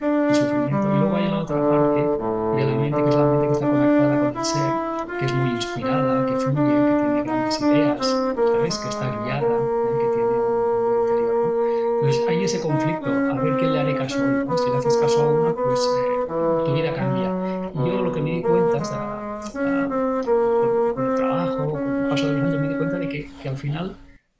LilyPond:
\new Staff \with { instrumentName = "bassoon" } { \time 4/4 \tempo 4 = 83 d'4 g4 d4 a,4 | d4 d'4 e'4 f'4 | c'4 d'4 dis'8 d'8 c'8 ais8 | gis4 ais2.~ |
ais4. dis'8 cis'8 c'4 cis'8 | b8 ais4 b4 e4 fis8~ | fis8 b,4 ais8 gis4 cis'8 c'8 | ais4 c'4 cis'2 | }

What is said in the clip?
y sufrimiento. Y luego hay la otra parte de la mente, que es la mente que está conectada con el ser, que es muy inspirada, que fluye, que tiene grandes ideas, ¿sabes? Que está guiada, ¿eh? que tiene un yo interior, ¿no? Entonces hay ese conflicto, a ver quién le haré caso hoy, ¿no? Si le haces caso a una, pues eh, tu vida cambia. Y yo lo que me di cuenta con, el trabajo, con el paso de los años, me di cuenta de que, que, al final